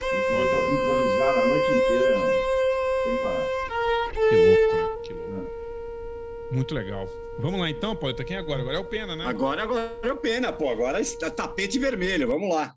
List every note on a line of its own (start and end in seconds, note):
0.01 3.68 C5
3.68 4.09 A#4
4.14 4.95 A4
4.95 12.31 A#4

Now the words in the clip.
Ele podia né? improvisar a noite inteira sem parar. Que louco, né? Que louco. É. Muito legal. Vamos lá então, Pauleta. Quem é agora? Agora é o Pena, né? Agora, agora é o pena, pô. Agora está tapete vermelho. Vamos lá.